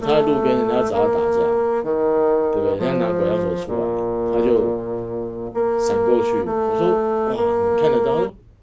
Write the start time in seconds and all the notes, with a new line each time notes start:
0.00 A3
0.93 A#3
1.83 D#3
2.78 F3
3.66 A#2
5.54 A#3
6.45 A3
7.36 A#3